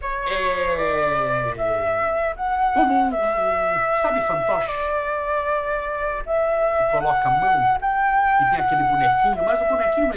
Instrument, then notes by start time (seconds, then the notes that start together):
flute
0.01 C#5
0.76 D5
1.57 E5
2.36 F#5
3.11 E5
4.67 D5
6.26 E5
7.00 F#5
7.81 G5
8.57 F#5
9.35 E5